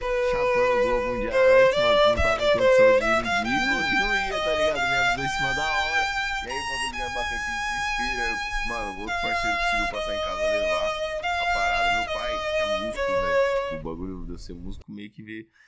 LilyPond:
\new Staff \with { instrumentName = "violin" } { \time 4/4 \tempo 4 = 139 b'2. c''4 | d''4 e''8 d''8 c''4 e''8 f''8 | g''2 dis''4 f''4 | g''2. ais''4 |
gis''1~ | gis''4 f''2 dis''4~ | dis''2 f''2 | dis''2 cis''2 | }